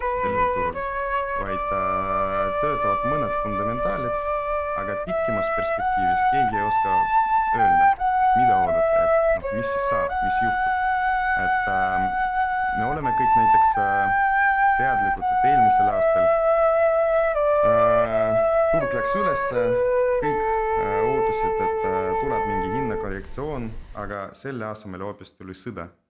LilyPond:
\new Staff \with { instrumentName = "flute" } { \time 4/4 \tempo 4 = 83 b'4 cis''4 d''2~ | d''2. e''4 | fis''4 a''4. g''8 fis''4 | e''4 cis''4 fis''2~ |
fis''2 a''4 g''4~ | g''4 fis''4 e''2 | d''4 e''4 cis''4 b'4 | a'1 | }